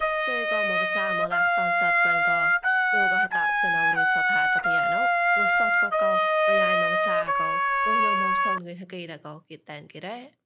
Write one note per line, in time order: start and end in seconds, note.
0.00 1.29 D#5
1.30 2.62 F5
2.62 3.28 F#5
3.30 3.95 G#5
3.95 4.61 F#5
4.63 5.91 F5
5.91 7.23 D#5
7.26 8.58 C#5